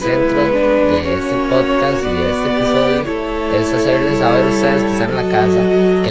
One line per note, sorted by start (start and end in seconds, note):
0.00 1.03 G#3
0.00 1.03 B3
0.00 0.53 E4
0.00 1.02 B4
0.53 1.03 D4
1.03 2.04 A#3
1.03 2.02 C#4
1.03 2.54 F#4
1.03 2.01 C#5
2.01 3.04 B3
2.01 3.06 B3
2.01 3.03 D5
2.54 3.05 G4
3.03 4.06 A3
3.03 5.08 E4
3.03 6.08 A4
3.03 5.07 C#5
4.06 5.08 G3
5.08 6.08 F#3
5.08 6.08 F#4
5.08 6.08 D#5